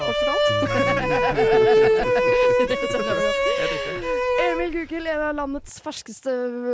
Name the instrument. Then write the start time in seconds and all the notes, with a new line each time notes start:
violin
0.00 D5
0.66 C#5
1.01 B4
1.35 A4
2.02 B4
2.67 C#5
4.01 B4